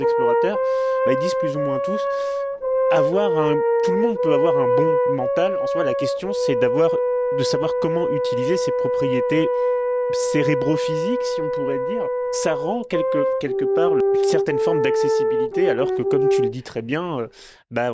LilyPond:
\new Staff \with { instrumentName = "horn" } { \time 4/4 \tempo 4 = 116 ais'4 c''2 cis''4~ | cis''4 c''4 ais'2 | b'2 cis''2 | b'1~ |
b'1~ | b'1~ | b'4 c''4 g'2 | a'2 g'8 fis'8 g'4 | }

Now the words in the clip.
explorateurs, bah, ils disent plus ou moins tous, avoir un, tout le monde peut avoir un bon mental. En soi, la question, c'est d'avoir, de savoir comment utiliser ses propriétés cérébro-physiques, si on pourrait dire, ça rend quelque, quelque part une certaine forme d'accessibilité, alors que comme tu le dis très bien, euh, bah